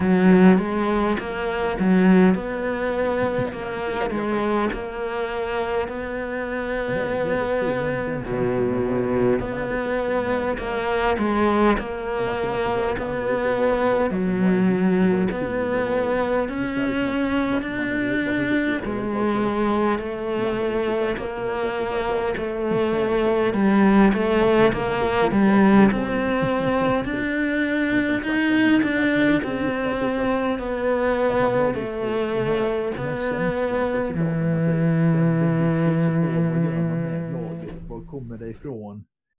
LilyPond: \new Staff \with { instrumentName = "cello" } { \time 4/4 \tempo 4 = 51 fis8 gis8 ais8 fis8 b4 ais8 gis8 | ais4 b2 b,4 | b4 ais8 gis8 ais4 b4 | fis4 b4 cis'4 d'4 |
gis4 a4 ais4 a4 | g8 a8 ais8 g8 c'4 d'4 | dis'8 d'8 c'4 b4 a4 | b4 e2. | }